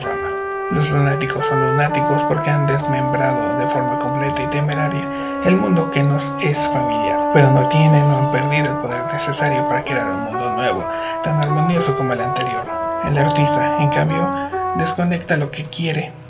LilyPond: \new Staff \with { instrumentName = "trombone" } { \time 4/4 \tempo 4 = 128 g'2. a'4 | d'4 e'4 d'2~ | d'2 cis'2~ | cis'2 d'2~ |
d'2. e'4 | d'4 cis'4 fis'4 e'4~ | e'8 fis'8 g'4 fis'4 e'4 | d'2 cis'4 fis'4 | }